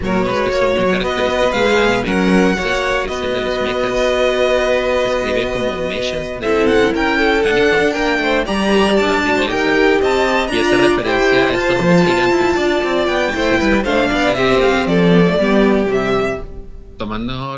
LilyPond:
<<
  \new Staff \with { instrumentName = "violin" } { \time 4/4 \tempo 4 = 117 cis''2 dis''4 f''4 | fis''2 dis''2~ | dis''1~ | dis''8 e''8 fis''8 g''4 fis''4 g''8~ |
g''8 ais''4 a''4 g''4 a''8~ | a''8 ais''4 g''4 a''4.~ | a''4. g''4. f''4 | e''8 f''8 d''2 e''4 | }
  \new Staff \with { instrumentName = "violin" } { \time 4/4 ais'8 b'8 cis''4 b'2 | ais'4 cis''4 b'2~ | b'1~ | b'8 a'4 ais'8 a'4. ais'8 |
c''8 d''4.~ d''16 c''16 ais'4 dis''8~ | dis''8 d''4 c''2~ c''8~ | c''8 d''4. c''8 b'8 c''8 d''8 | g'4 a'4 g'2 | }
  \new Staff \with { instrumentName = "viola" } { \time 4/4 fis'2. gis'4 | cis'4 fis'2.~ | fis'1~ | fis'8 e'2 d'4.~ |
d'8 g'4. fis'8 g'4.~ | g'8 f'4 g'4 f'4.~ | f'2 e'4 d'4 | c'4. b16 a16 b4 g4 | }
  \new Staff \with { instrumentName = "cello" } { \time 4/4 fis8 gis8 ais8 fis8 b4 gis4 | fis4 ais4 b2~ | b1~ | b8 c'4 cis'4 d'4 ais8 |
a8 g4 d'4 dis'4 c'8~ | c'8 d'4 e'4 f'8 f8 f'8 | e'8 d'8 c'8 b8 a8 g8 a8 b8 | c'4 f4 g4 c4 | }
>>